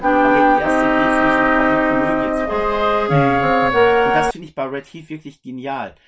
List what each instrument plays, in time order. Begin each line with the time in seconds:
0.00 bassoon B3, clarinet D4, oboe G4, flute G5
0.59 bassoon C4, clarinet D#4, flute D#5
2.46 bassoon G#3, clarinet G#4, oboe C5
3.07 bassoon C#4, oboe C#5, flute F5
3.41 bassoon C4
3.71 bassoon A#3, clarinet A#4, flute F#5